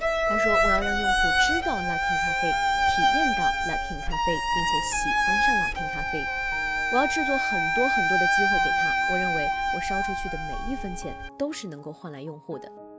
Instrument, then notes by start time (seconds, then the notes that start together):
violin
0.00 E5
0.81 F#5
1.62 G5
4.10 A#5
4.92 G#5
5.74 G5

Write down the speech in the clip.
他说：“我要让用户知道 Luckin 咖啡，体验到 Luckin 咖啡，并且喜欢上 Luckin 咖啡。我要制作很多很多的机会给他。我认为我烧出去的每一分钱都是能够换来用户的。”